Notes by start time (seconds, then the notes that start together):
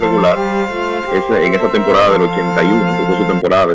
0.00 F3 A4 C5 F5
0.33 G3 G4
0.68 A3 F4
1.03 A#3 G4
1.39 C4 E5
1.57 A4
1.72 A#4
2.04 F3 A4 F5